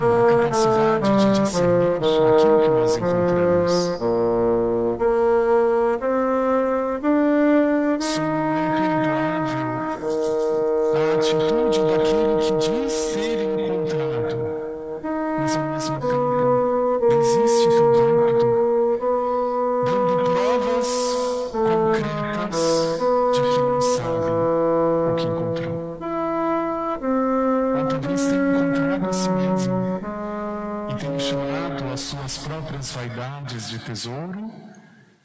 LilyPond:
\new Staff \with { instrumentName = "bassoon" } { \time 4/4 \tempo 4 = 60 ais8 a8 g8 f8 dis4 f4 | ais,4 ais4 c'4 d'4 | dis'2 dis2~ | dis2. dis'4 |
b4 ais2 b4~ | b4. a8 gis8 e8 b4 | e2 e'4 c'4 | cis'4 fis4 gis4 cis4 | }